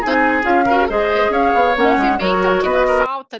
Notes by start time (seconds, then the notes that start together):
0.00 C4 D#4 G#4 G#5
0.42 C#4 F4 F5
0.65 F#4 A#4
0.88 G#3 G#4 C5 D#5
1.29 C#4 C#5 F5
1.54 B3
1.74 A#3 C#4 F#5
1.97 G#3
2.19 F#3 F#4 A#4 C#5
2.62 B3 B4 D#5
2.87 A#4